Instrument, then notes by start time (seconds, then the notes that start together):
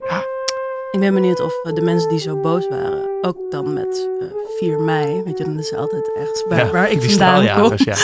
horn
0.00 C5
1.10 B4
1.68 A4
2.20 G4
3.35 F#4
4.31 G#4
4.45 A4
5.27 F#4
5.55 A4
7.49 G4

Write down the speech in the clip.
Ja, ik ben benieuwd of eh, de mensen die zo boos waren, ook dan met uh, eh, 4 mei, weet je, dan is altijd ergens waar, ja, waar ik vandaan kom. Ja.